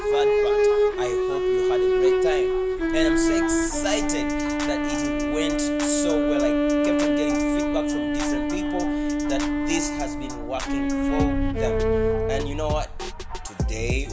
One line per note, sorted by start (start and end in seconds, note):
0.00 0.92 G#4
0.93 2.78 F#4
2.79 3.71 E4
3.71 10.63 D4
10.65 11.54 C#4
11.54 12.46 A3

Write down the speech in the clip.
third part. I hope you had a great time. And I'm so excited that it went so well. I kept on getting feedback from different people that this has been working for them. And you know what? Today